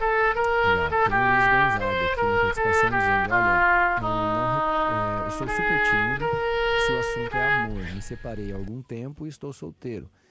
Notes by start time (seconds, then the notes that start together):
0.00 A4
0.35 A#4
0.90 A4
1.10 G4
1.80 C5
2.16 A#4
2.56 A4
2.91 G4
3.30 F4
4.00 D#4
5.46 G#4
6.20 A#4
7.31 G#4